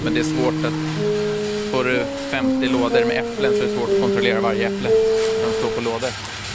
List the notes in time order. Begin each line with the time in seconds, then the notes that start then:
0.00 D#3
0.95 G#3
1.91 C#4
2.39 C4
2.89 A#3
3.35 G#3
3.85 G3
4.84 A3